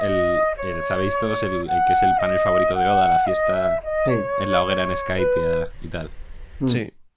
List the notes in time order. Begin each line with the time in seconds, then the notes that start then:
0.00 D#5
0.57 C#5
1.65 F#5
2.18 D#5
2.73 F#5
3.26 D#5
3.52 E5
3.83 D#5
4.08 C#5
5.15 B4